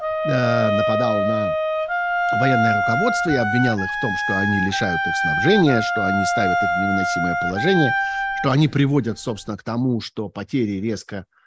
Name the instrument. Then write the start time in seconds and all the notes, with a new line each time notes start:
clarinet
0.00 D#5
1.87 F5
3.27 F#5
3.76 G#5
4.70 G5
5.65 F5
7.53 G5